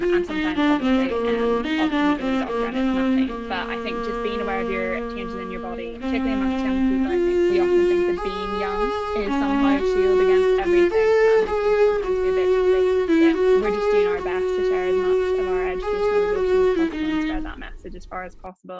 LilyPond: \new Staff \with { instrumentName = "viola" } { \time 4/4 \tempo 4 = 110 f'8 dis'8 d'8 c'8 ais4 dis'8 d'8 | c'8 ais8 c'4 ais2~ | ais2. c'4~ | c'4 f'2 gis'4~ |
gis'4 cis'4 fis'4. f'8 | a'4 gis'4 fis'2 | e'8 fis'8 gis'4 fis'2~ | fis'4 gis'4 fis'8. e'16 dis'4 | }